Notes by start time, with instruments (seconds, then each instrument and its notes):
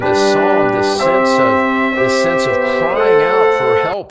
0.00 tuba G3, trombone D4, horn G4, trumpet B4
0.98 tuba C4, trombone C4, trumpet E5
1.95 trombone G4, horn C5
2.46 tuba B3
2.93 tuba A3, trombone A4, trumpet F#5